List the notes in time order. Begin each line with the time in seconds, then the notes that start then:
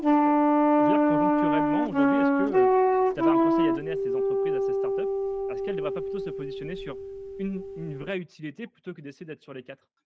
0.00 D4
1.89 C#4
2.49 F#4
3.15 E4
3.77 G4